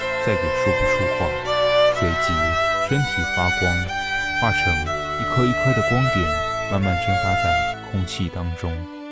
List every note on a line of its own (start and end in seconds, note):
0.00 1.44 C5
1.45 1.93 D5
1.95 2.89 E5
2.89 3.85 F#5
3.88 4.85 G5
4.86 6.79 E5
6.82 7.74 F5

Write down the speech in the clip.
再也说不出话，随即身体发光，化成一颗一颗的光点，慢慢蒸发在空气当中。